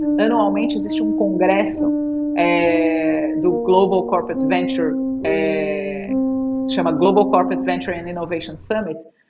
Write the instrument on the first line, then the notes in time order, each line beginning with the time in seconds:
tuba
0.00 D4
0.85 D#4
1.76 D4
2.63 D#4
3.48 A#3
4.34 C4
5.22 G3
6.07 C4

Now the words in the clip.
anualmente existe um congresso é, do Global Corporate Venture é, chama Global Corporate Venture and Innovation Summit,